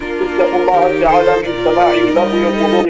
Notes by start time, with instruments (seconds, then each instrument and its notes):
0.00 cello A#3, viola D4, violin F4 A#4
0.72 cello D#3, viola D#4, violin G4
1.07 violin A4 C5
1.42 cello A#2, viola F4, violin A#4 D5
2.12 cello G3, viola D#4, violin D#5
2.53 violin A4